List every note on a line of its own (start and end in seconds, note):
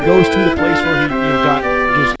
0.00 0.53 A3
0.00 0.57 E4
0.00 0.29 C5
0.00 0.53 G5
0.29 0.56 B4
0.56 1.09 D4
0.56 1.09 F4
0.56 0.83 A4
0.56 1.08 F5
0.83 1.09 B4
1.08 1.62 C4
1.08 1.88 G4
1.08 1.63 C5
1.08 1.61 E5
1.61 2.15 B3
1.61 2.14 D5
1.61 2.16 D5
1.88 2.15 F4